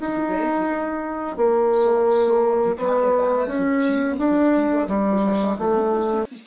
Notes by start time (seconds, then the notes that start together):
0.00 D#4
1.36 A#3
2.77 B3
3.46 C#4
4.18 D4
4.87 G3
5.58 A3